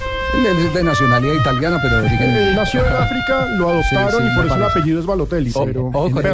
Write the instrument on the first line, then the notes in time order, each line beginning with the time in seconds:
oboe
0.00 C5
0.82 D5
1.21 D#5
1.64 F5
2.03 G5
2.84 F5
3.68 G5
4.05 F5
4.45 E5